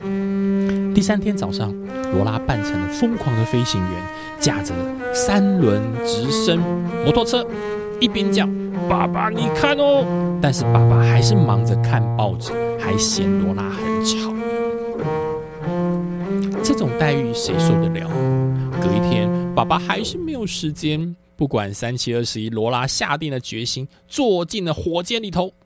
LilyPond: \new Staff \with { instrumentName = "double bass" } { \time 4/4 \tempo 4 = 96 g2. c'4 | d'4 dis'2 d'8 c'8 | b4 c'8 ais8 a8 f8 ais4 | gis4 g4 f4 dis4 |
f4 ais,2. | ais8 a8 g4 a4 ais4 | dis4 f4 g8 a8 ais4 | e4 c4 f2 | }